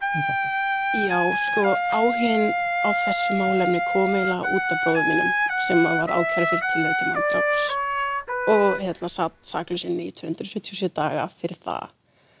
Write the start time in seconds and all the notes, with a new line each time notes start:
0.00 G5
1.09 G#5
1.63 F5
4.42 F#5
4.94 G#5
5.49 F#5
6.06 E5
6.61 F#5
7.14 D5
7.68 C#5
8.28 B4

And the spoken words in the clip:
um þetta? Já, sko áhinn á þessu málefni kom eiginlega út af bróðum mínum sem var ákjæru fyrir tilhörið til manndráps og hérna satt saklusinni í 277 daga fyrir það